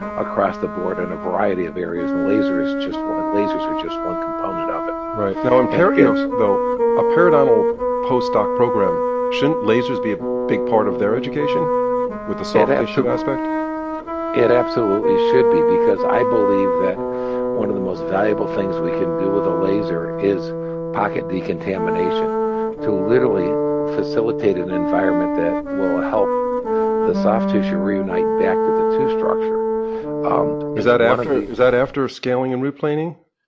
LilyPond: \new Staff \with { instrumentName = "bassoon" } { \time 4/4 \tempo 4 = 62 gis2 cis'4 dis'4 | e'4. dis'8 cis'8 b8 ais4 | b2~ b8 b,4~ b,16 b16~ | b8 gis4 dis'4 e'4 ais8~ |
ais8 b4 b,4 e4.~ | e2~ e8 a4 d8~ | d4. d'4 cis'8 b8 a8 | g4 a2 d4 | }